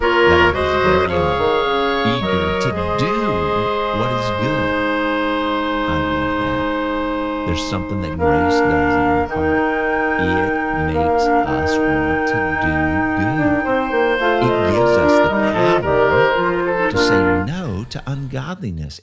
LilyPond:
<<
  \new Staff \with { instrumentName = "flute" } { \time 4/4 \tempo 4 = 110 cis''4 dis''4 f''2 | dis''1 | gis''1~ | gis''2. f''4~ |
f''4 g''2. | f''4 g''2.~ | g''2 f''8 dis''8 d''4 | dis''4 d''8 c''4. ais'4 | }
  \new Staff \with { instrumentName = "oboe" } { \time 4/4 ais'4 c''4 cis''2~ | cis''4 c''2.~ | c''1~ | c''2. ais'4~ |
ais'1~ | ais'1~ | ais'4 c''2 ais'4~ | ais'8 a'8 ais'4. a'8 f'4 | }
  \new Staff \with { instrumentName = "clarinet" } { \time 4/4 f'4 fis'4 gis'2 | ais'4 gis'2. | dis'1~ | dis'2. d'4~ |
d'4 dis'2.~ | dis'8 d'8 dis'2.~ | dis'2 f'2 | dis'8 f'8 g'4 f'8. dis'16 d'4 | }
  \new Staff \with { instrumentName = "bassoon" } { \time 4/4 ais4 gis8 fis8 f8 dis8 cis4 | fis4 gis2.~ | gis1~ | gis2. ais4~ |
ais4 dis2. | ais4 dis2 dis'4~ | dis'8 d'8 c'8 ais8 a4 ais8 d'8 | g8 f8 dis4 f4 ais,4 | }
>>